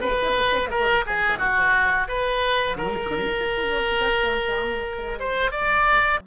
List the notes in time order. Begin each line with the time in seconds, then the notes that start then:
0.00 B4
0.70 A#4
1.06 G#4
1.38 F#4
2.08 B4
2.77 A#4
5.19 C5
5.51 D5